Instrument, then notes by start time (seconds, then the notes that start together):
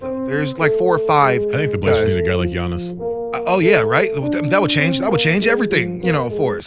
tuba
0.01 C4
0.59 A3
1.19 G#3
1.84 A3
2.38 F3
2.99 A#3
3.61 A3
4.21 D4
4.78 C4
5.08 A#3
5.40 G#3
5.69 F3
6.03 A#3
6.29 G#3